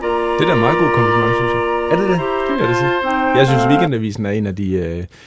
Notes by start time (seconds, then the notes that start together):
0.00 A#3 F4 D5 A#5
2.15 E4 G4 C5
2.57 F4 A5
3.01 C4 D#4 G5
3.42 A3 C4 F5